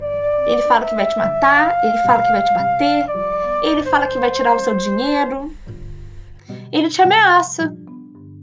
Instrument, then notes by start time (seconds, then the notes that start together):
flute
0.00 D5
0.78 E5
1.54 F5
3.06 D5
3.84 C5